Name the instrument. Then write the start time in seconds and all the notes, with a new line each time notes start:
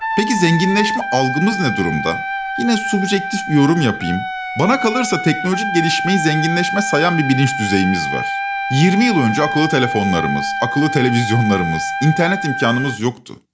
trumpet
0.00 A5
0.99 G5
3.99 F#5
5.50 G5